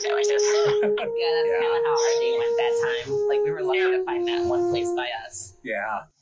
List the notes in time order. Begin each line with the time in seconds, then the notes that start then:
0.00 G#4
1.03 A#4
3.06 G#4
3.56 F#4
4.06 F4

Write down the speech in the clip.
sandwiches. Yeah, that's Yeah. kind of how our day went that time. Like we were lucky to find that one place by us. Yeah.